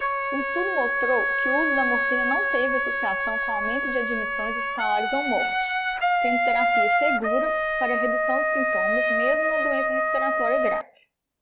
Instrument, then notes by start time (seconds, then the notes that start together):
trumpet
0.00 C#5
4.78 F#5
6.00 F5
7.22 D#5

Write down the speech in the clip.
O estudo mostrou que o uso da morfina não teve associação com aumento de admissões hospitalares ou morte, sendo terapia segura para redução de sintomas mesmo na doença respiratória grave.